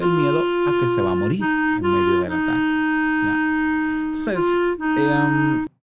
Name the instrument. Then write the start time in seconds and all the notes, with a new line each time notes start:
clarinet
0.00 F4
1.38 D#4
1.80 F4
2.26 D#4
4.32 F4
4.76 D#4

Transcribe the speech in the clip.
el miedo a que se va a morir en medio del ataque. ¿ya? Entonces, eh,